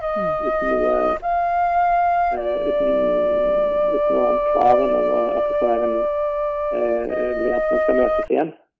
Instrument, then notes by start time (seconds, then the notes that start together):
flute
0.00 D#5
1.21 F5
2.36 D5
7.07 D#5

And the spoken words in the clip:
mm. uten noe uten, uten noe annet krav enn at det skal være en eh, blyantene skal møtes igjen.